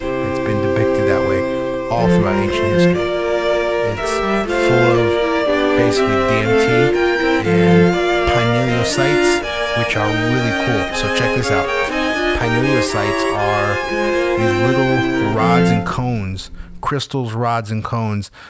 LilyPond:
<<
  \new Staff \with { instrumentName = "violin" } { \time 4/4 \tempo 4 = 121 c''1~ | c''2 d''2 | e''4 f''4 d''2 | e''4 f''4 g''4 f''4~ |
f''2 ais''4 gis''4 | g''2 gis''4 f''8 g''8 | gis''4 g''8 gis''8 ais''4 gis''4~ | gis''4 g''2 f''4 | }
  \new Staff \with { instrumentName = "violin" } { \time 4/4 g'1 | a'8 ais'8 c''4 ais'2~ | ais'4 c''4 ais'4 g'4~ | g'4 a'4 ais'4 a'4 |
d''4. dis''8 f''4 d''4 | dis''2. cis''4 | dis''4 ais'8 c''8 cis''4 c''4~ | c''2~ c''8 ais'8 a'4 | }
  \new Staff \with { instrumentName = "viola" } { \time 4/4 e'1 | f'1 | g'4 f'4. e'8 d'4 | c'4. f'4 e'8 f'4~ |
f'4 ais'4 f'4 ais'4~ | ais'2 gis'2 | dis'8 f'8 g'2. | f'2 e'4 c'4 | }
  \new Staff \with { instrumentName = "cello" } { \time 4/4 c1 | f8 g8 a8 f8 ais2 | a8 g8 a4 ais4 b4 | c'4 a8 d'8 ais8 c'8 f4 |
ais4. c'8 d'4 ais4 | dis'4 cis'4 c'4 cis'8 ais8 | c'8 d'8 dis'4 e'4 f'4 | gis8 ais8 c'4 c4 f4 | }
>>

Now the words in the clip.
It's been depicted that way all throughout ancient history. It's full of basically DMT and pinealocytes, which are really cool. So check this out. Pinealocytes are these little rods and cones, crystals, rods and cones